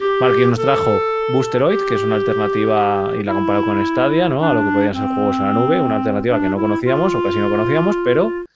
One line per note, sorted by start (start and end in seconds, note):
0.00 0.53 G4
0.55 1.64 A4
1.66 3.25 G4
3.25 4.34 E4
4.38 4.90 D4
4.90 6.27 C4
6.28 6.55 D4
6.55 6.82 E4
6.83 8.46 F4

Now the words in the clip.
Marquis nos trajo Boosteroid, que es una alternativa, y la comparado con Stadia, ¿no? A lo que podían ser juegos en la nube, una alternativa que no conocíamos o casi no conocíamos, pero